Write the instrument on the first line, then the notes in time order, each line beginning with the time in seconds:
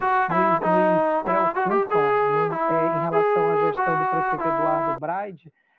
trombone
0.00 F#4
0.30 E4
0.62 D#4
1.26 E4
1.55 F#4
1.70 G4
1.90 G#4
2.51 E4
3.12 G#4
3.76 F#4
4.38 E4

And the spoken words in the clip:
nos, nos preocupa no, é, em relação à gestão do prefeito Eduardo Braide